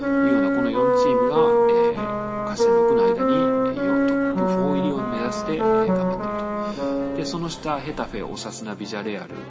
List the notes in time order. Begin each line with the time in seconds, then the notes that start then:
0.00 C#4
0.72 B3
1.33 A#3
1.95 G#3
2.57 A#3
3.16 C4
3.74 C#4
4.34 F#3
4.95 G#3
5.58 A3
5.86 F#3
6.17 G#3
6.74 C#3